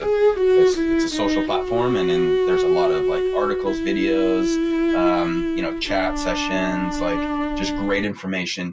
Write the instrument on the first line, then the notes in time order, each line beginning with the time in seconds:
viola
0.01 G#4
0.36 F#4
0.75 E4
1.11 D#4
1.47 F#4
3.65 E4
5.87 D4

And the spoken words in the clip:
a, it's, it's a social platform and then there's a lot of like articles, videos, um, you know, chat sessions, like just great information